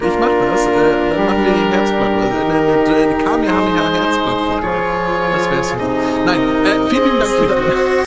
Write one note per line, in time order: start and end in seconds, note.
0.00 1.13 A#3
0.00 2.30 D4
0.00 1.14 F4
0.00 3.46 A#4
1.14 2.31 G3
1.14 3.45 G4
2.30 3.46 D#3
2.30 4.60 D#4
3.46 4.62 G#3
3.46 6.35 G#4
3.46 4.61 C5
4.61 5.76 F3
4.61 5.77 F4
4.61 5.77 C#5
5.76 6.92 C3
5.76 6.94 D#4
5.76 8.05 D#5
6.36 6.90 A#4
6.90 8.05 C4
6.90 7.48 G#4
6.90 8.05 C5
7.48 8.05 F#4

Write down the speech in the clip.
Ich mach das äh, und dann machen wir hier Herzblatt oder eine, eine, eine Kamehameha Herzblatt-Folge. Das wär's ja noch. Nein, äh, vielen lieben Dank für nicht da mehr-